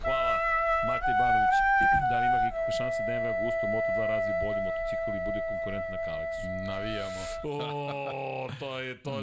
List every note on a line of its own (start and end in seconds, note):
0.03 1.01 E5
1.01 1.50 F#5
1.50 2.00 G5
2.00 2.49 F#5
2.49 7.48 E5